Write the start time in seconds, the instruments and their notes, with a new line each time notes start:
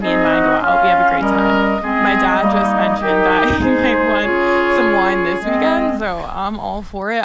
0.00 bassoon C4, clarinet D#4, oboe G#4, flute D#5
0.30 oboe F#4
0.59 bassoon C#4, clarinet C#4, oboe F4, flute F5
1.19 bassoon G3, oboe A#4, flute D#5
1.80 bassoon G#3, clarinet C4, oboe G#4
2.40 bassoon G3, clarinet A#3, oboe D#4
3.00 bassoon D#3, clarinet D#4, oboe G4
3.58 bassoon G#3, oboe G#4, flute C5
4.21 bassoon C#3, clarinet F4, flute C#5
5.40 bassoon G#3, clarinet C4, flute D#5